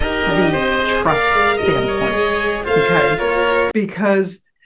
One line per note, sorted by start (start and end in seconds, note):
0.00 0.23 D#4
0.00 0.80 G4
0.00 0.50 A#4
0.00 1.02 D#5
0.27 0.53 D4
0.52 1.06 C4
0.52 1.05 C5
0.80 1.06 G#4
1.06 1.33 A#3
1.06 2.11 A#4
1.06 1.56 D5
1.06 1.58 F5
1.33 1.59 G#3
1.56 2.12 G3
1.56 1.82 D#5
1.56 2.64 D#5
1.87 2.64 C#5
2.11 2.65 G#3
2.11 2.64 G#4
2.64 3.20 A3
2.64 3.70 F4
2.64 3.17 C5
2.64 3.18 F5
3.18 3.71 A#3
3.18 3.71 A#4
3.18 3.71 C#5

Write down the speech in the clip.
the trust standpoint okay because